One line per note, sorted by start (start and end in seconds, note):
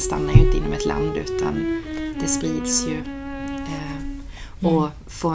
0.00 0.61 F#4
0.61 1.21 G#4
1.23 1.52 F#4
1.52 1.83 E4
1.84 2.14 D#4
2.14 2.43 C#4
2.43 3.03 B3
3.03 4.25 C#4